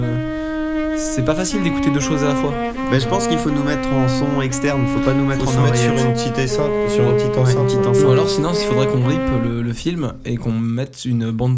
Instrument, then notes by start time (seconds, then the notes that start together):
viola
0.00 D#4
1.50 C#4
1.99 C4
2.49 A#3
2.74 C4
3.00 A#3
3.48 C4
4.50 C#4
5.47 A#3
6.47 G#3
7.46 G3
8.49 G#3
9.02 C4